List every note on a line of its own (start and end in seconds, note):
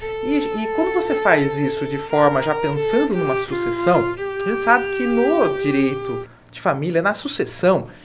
0.00 2.09 A4
2.09 2.75 A#4
2.75 3.10 A4
3.13 3.48 G4
3.50 4.17 F4
4.17 6.26 G4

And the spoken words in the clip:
E, e quando você faz isso de forma já pensando numa sucessão, a gente sabe que no direito de família, na sucessão,